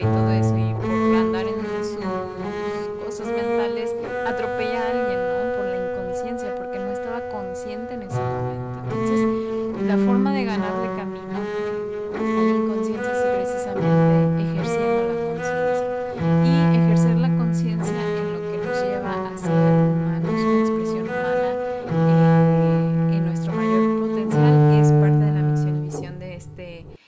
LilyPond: \new Staff \with { instrumentName = "double bass" } { \time 4/4 \tempo 4 = 74 a,4 a4 gis8 fis8 gis4 | ais4 b2.~ | b2 b,4 a4 | g4 fis4 gis4 a4 |
b4 e4 ais4 b4 | e2 gis4 b8 fis8 | e4 a4 b4 e4~ | e4 a4 d2 | }